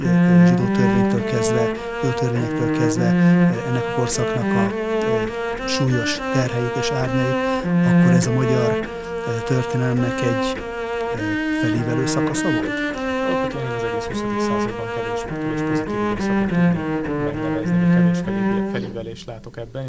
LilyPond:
\new Staff \with { instrumentName = "cello" } { \time 4/4 \tempo 4 = 102 f4 g4 a4 ais4 | dis4 f4 ais4 a8 g8 | a4 ais8 c'8 d'8 c'8 ais4 | c'4 f4 a4 ais4~ |
ais4 c'4 ais4 dis'4 | dis4 dis'8 d'8 c'4 ais4 | gis4 ais4 dis4 gis8 g8 | f8 dis8 d8 dis8 f4 g4 | }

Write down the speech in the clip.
zsidó törvénytől kezdve, zsidó törvényektől kezdve ennek a korszaknak a súlyos terheit és árnyait, akkor ez a magyar történelemnek egy felívelő szakasza volt? Alapvetően én az egész 20. században kevés, kevés pozitív időszakot tudnék megnevezni, vagy kevés felívelést látok ebben.